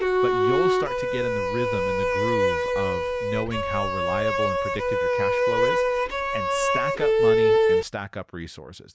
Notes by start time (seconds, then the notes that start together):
0.00 F#4
0.85 B4
3.51 C#5
4.78 B4
6.10 C#5
6.99 A4